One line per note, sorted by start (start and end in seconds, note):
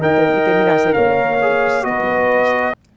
0.00 0.92 D#4
0.00 1.36 A#4
0.00 0.92 D#5
0.00 0.93 G5
0.93 1.84 A#3
0.93 1.85 C#5
0.93 1.84 F5
1.41 1.82 G#4
1.82 2.74 B3
1.82 2.73 F#4
1.82 2.74 B4
1.82 2.74 D#5